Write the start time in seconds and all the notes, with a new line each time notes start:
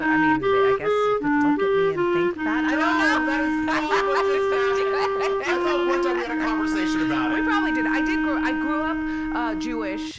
0.00 D#4
0.39 G4
0.81 G#4
1.20 D4
1.57 G4
1.94 F4
2.35 D#4
3.87 G4
5.45 F4
6.26 D#4